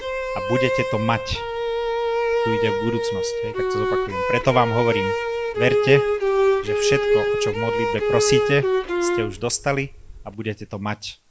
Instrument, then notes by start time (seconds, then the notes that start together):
violin
0.00 C5
1.33 A#4
3.53 F#4
4.10 B4
4.45 A#4
5.54 G#4
6.20 G4
6.65 G#4
7.53 A#4
7.99 G#4
8.62 F#4
8.88 F4